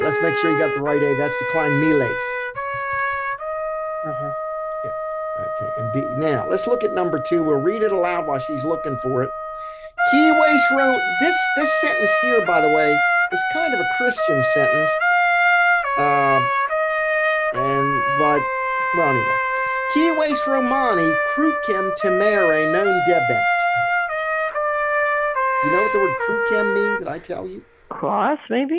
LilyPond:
\new Staff \with { instrumentName = "trumpet" } { \time 4/4 \tempo 4 = 71 gis'4 b'2 cis''4 | dis''1~ | dis''2.~ dis''8. f''16~ | f''8. fis''4 dis''4 f''4 fis''16~ |
fis''8. dis''4 f''4 cis''4 dis''16~ | dis''8. cis''4 c''2~ c''16 | d''2 dis''4 f''4~ | f''8 dis''8 d''4 c''4 ais'4 | }